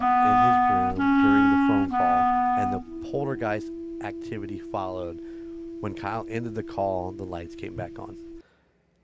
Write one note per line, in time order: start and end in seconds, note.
0.00 0.94 B3
0.96 1.89 C#4
1.89 2.83 B3
2.83 8.41 E4